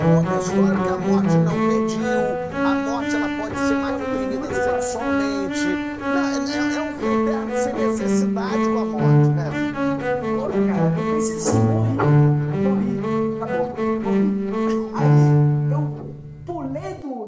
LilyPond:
\new Staff \with { instrumentName = "double bass" } { \time 4/4 \tempo 4 = 120 e8 fis8 g8 fis8 g8 e8 a4 | b4 cis'4 d'4 cis'4 | c'4 b4 cis'4 d'4 | cis'4 d'4 a4 b8 a8 |
g4 a4 d4 d'8 cis'8 | b8 a8 g8 e8 a4 a,4 | d4 g4 a4 b8 a8 | g4 a4 d2 | }